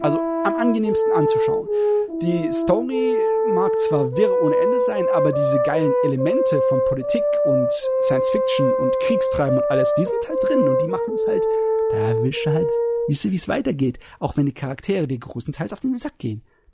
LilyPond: \new Staff \with { instrumentName = "horn" } { \time 4/4 \tempo 4 = 146 e'2 a'2 | gis'4 e'2 a'4~ | a'2 b'2 | c''4 d''4 b'4 c''4~ |
c''4 d''2 c''4~ | c''2. d''4~ | d''8 ais'8 c''4. ais'8 a'4~ | a'2 ais'2 | }